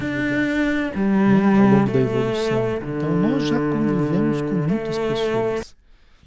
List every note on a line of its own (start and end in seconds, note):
0.00 0.92 D4
0.95 1.87 G3
1.87 2.81 A3
2.81 4.68 D3
4.68 5.62 A3